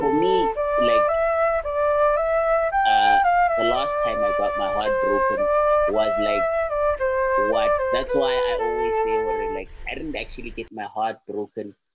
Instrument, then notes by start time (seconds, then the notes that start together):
flute
0.00 A4
0.55 D5
1.08 E5
1.64 D5
2.16 E5
2.71 G5
3.24 F5
3.48 E5
3.75 D5
4.84 C5
5.37 D5
5.92 E5
6.69 D5
6.99 C5
7.52 D5
7.78 C5
8.07 B4
8.58 A4